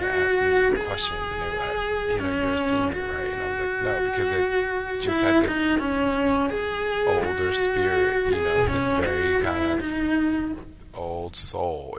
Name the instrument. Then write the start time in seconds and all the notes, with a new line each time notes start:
cello
0.00 F#4
0.75 G#4
2.19 C#4
2.92 F#4
5.07 E4
5.46 D#4
5.79 C#4
6.50 G#4
7.24 F#4
8.32 G#4
8.67 C#4
9.06 F#4
9.43 E4
9.80 D#4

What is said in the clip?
and ask me questions, and they were like, "You know, you're a senior, right?" And I was like, "No," because it just had this older spirit, you know, this very kind of old soul,